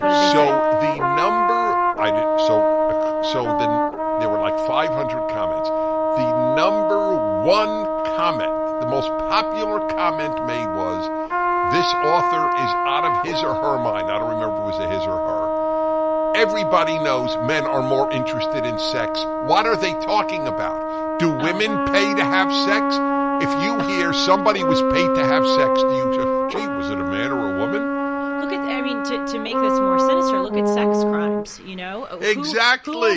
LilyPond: \new Staff \with { instrumentName = "trombone" } { \time 4/4 \tempo 4 = 61 d'8 dis'8 f'4 dis'4. d'8 | dis'1~ | dis'2.~ dis'8 f'8~ | f'4. dis'2~ dis'8~ |
dis'1~ | dis'2 cis'2~ | cis'4 c'2 cis'4~ | cis'2 c'4 gis4 | }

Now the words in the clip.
What did they so say? So the number I did so so then there were like 500 comments. The number one comment, the most popular comment made was this author is out of his or her mind. I don't remember if it was a his or her. Everybody knows men are more interested in sex. What are they talking about? Do oh. women pay to have sex? If you oh. hear somebody was paid to have sex, do you, gee, was it a man or a woman? Look at, I mean, to, to make this more sinister, look at sex crimes, you know? Who- Exactly.